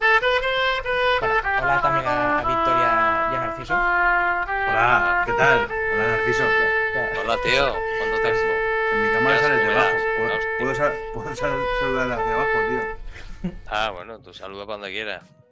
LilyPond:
\new Staff \with { instrumentName = "oboe" } { \time 4/4 \tempo 4 = 148 a'8 b'8 c''4 b'4 a'8 g'8 | f'8 e'8 d'4 e'2~ | e'4 f'2 g'4 | f'4 ais'4 a'2~ |
a'2 b'4 a'4~ | a'1~ | a'1 | b'2 a'2 | }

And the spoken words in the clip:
Bueno, hola también a, a Victoria y a Narciso. Hola, ¿qué tal? Hola, Narciso. Hola, tío. ¿Cuánto tiempo? En mi cámara sales de abajo. ¿Puedo, ¿puedo, sal ¿puedo sal saludar hacia abajo, tío? Ah, bueno, tú saluda donde quieras.